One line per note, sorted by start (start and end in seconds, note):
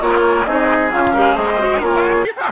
0.00 0.45 A#3
0.00 0.44 F4
0.00 0.46 A#4
0.00 0.44 C#5
0.44 0.92 C4
0.44 0.90 D#4
0.44 1.13 G#4
0.44 0.90 D#5
0.91 1.37 C#4
0.91 1.14 F4
0.91 1.36 F5
1.13 1.34 G4
1.13 1.34 A#4
1.34 1.82 G#3
1.34 1.57 G#4
1.34 1.80 C5
1.34 1.81 D#5
1.58 1.80 F#4
1.80 2.25 A#3
1.80 2.25 F4
1.80 2.02 A#4
1.80 2.25 C#5
2.05 2.25 G#4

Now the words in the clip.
claro, claro. Ahí está, Pietra,